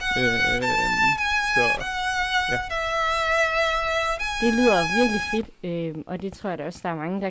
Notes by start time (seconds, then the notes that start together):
0.00 F#5
0.62 A5
1.17 G#5
1.79 F#5
2.69 E5
4.19 G#5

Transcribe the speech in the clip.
Øh, så ja. Det lyder virkelig fedt, øh, og det tror jeg da også, der er mange, der